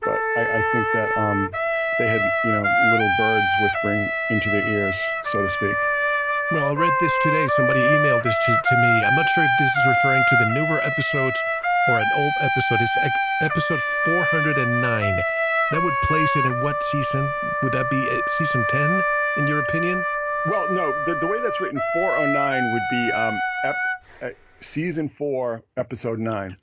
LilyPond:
\new Staff \with { instrumentName = "trumpet" } { \time 4/4 \tempo 4 = 80 a'2 e''4. f''8 | g''4 e''2 d''4~ | d''4 c''4 d''4 e''8 f''8 | g''4 f''4 e''4. f''8 |
g''2 d''2 | e''4 cis''4 d''2~ | d''1~ | d''4 e''4 fis''2 | }